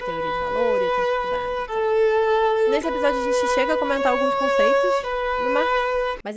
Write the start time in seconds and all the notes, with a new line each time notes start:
0.00 B4
1.67 A4
2.83 B4
3.96 C#5
5.03 B4